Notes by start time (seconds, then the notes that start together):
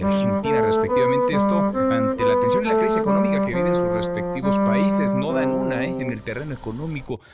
0.00 G3
0.42 A3
0.87 B3
1.30 G3
1.72 C4
2.17 B3
2.64 A3
3.04 G3
3.52 F3
4.42 G3
5.26 C3